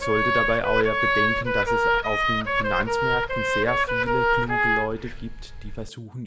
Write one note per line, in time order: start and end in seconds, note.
0.00 0.61 C#5
0.63 0.83 B4
0.84 1.44 C#5
1.45 1.65 B4
1.66 2.03 A#4
2.03 2.43 D#5
2.45 2.63 C#5
2.63 2.83 C5
2.86 3.27 A#4
3.29 3.66 C5
3.66 3.86 C#5
3.87 4.05 B4
4.05 4.46 A#4
4.48 4.89 G#4